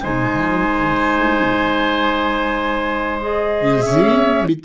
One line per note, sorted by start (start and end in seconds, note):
0.00 3.84 G#3
0.00 3.20 D#4
0.00 3.85 C5
0.00 3.19 G#5
3.20 4.48 G#4
3.20 3.81 D#5
3.81 4.48 C#4
3.81 4.48 C#5
3.81 4.45 E5